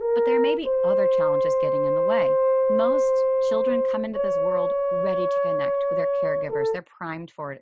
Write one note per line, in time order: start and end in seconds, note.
0.00 0.59 A#4
0.63 4.12 C5
4.12 6.48 C#5
6.49 6.76 A4